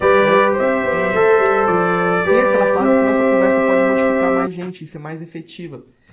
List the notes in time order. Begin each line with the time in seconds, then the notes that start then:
0.00 G3 G4 B4 D5
0.53 C5 E5
0.59 C4
0.84 B3
1.13 A3 A4
1.39 G3
1.66 F3 D5
2.25 G3 G4 B4
2.78 C4 C5 E5